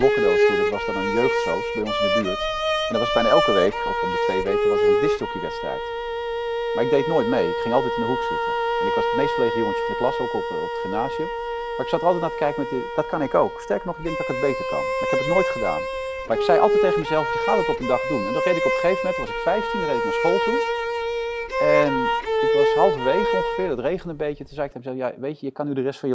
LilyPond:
\new Staff \with { instrumentName = "violin" } { \time 4/4 \tempo 4 = 81 gis'4 ais'4. d''8 dis''4 | d''4 ais'4 gis'4 ais'4~ | ais'1~ | ais'1~ |
ais'2. c''4~ | c''2 gis'4 ais'4 | c''2 ais'2~ | ais'4 c''8 ais'8 a'4 ais'4 | }